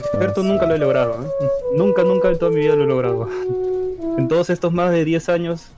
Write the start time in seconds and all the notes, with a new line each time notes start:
0.00 D5
0.41 E5
0.78 D5
1.21 C#5
1.61 B4
2.39 A4
3.01 G4
3.21 F#4
3.98 E4